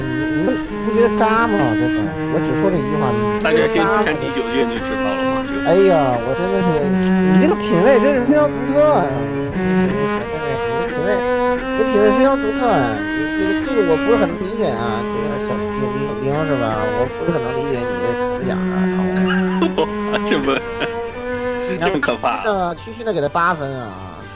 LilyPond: \new Staff \with { instrumentName = "cello" } { \time 4/4 \tempo 4 = 88 dis'4 gis4 dis'4 dis4 | gis4 a4 ais4 c'4 | cis'4 ais4 fis4 gis4 | cis2 fis8 gis8 ais4 |
b4 c'4 cis'4 dis'4 | cis'4 gis2. | cis'8 b8 ais4 b4 fis4~ | fis4 gis4 ais4 b4 | }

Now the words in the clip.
你你们不觉得渣吗？真的，我只说这一句话，你大家先去看？第九卷就知道了嘛，就哎呀，我真的是，你这个品味真是非常独特呀！那谁，小妹妹，你的品味，你品味非常独特呀！你这个这个我不是很能理解啊，这个小玲玲玲是吧？我不是很能理解你怎么讲的。然后， 啊这么这么可怕，呢，区区的给他八分啊，